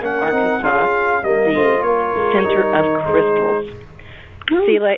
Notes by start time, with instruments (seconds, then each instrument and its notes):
0.00 tuba A#3, trombone C#4, horn A#4, trumpet F#5
0.29 tuba C4, trombone D#4
0.60 tuba C#4, trombone F4, horn G#4, trumpet F5
1.23 tuba G3, trombone A#3, horn A#4, trumpet D#5
1.54 tuba A3, trombone F4, horn C5
1.81 tuba A#3, horn A#4, trumpet C#5
2.14 tuba G#3
2.43 tuba G3, trombone D#4
2.75 tuba D#3
3.05 tuba G#3, horn G#4, trumpet C5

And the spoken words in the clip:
from Arkansas, the center of crystals. Oh.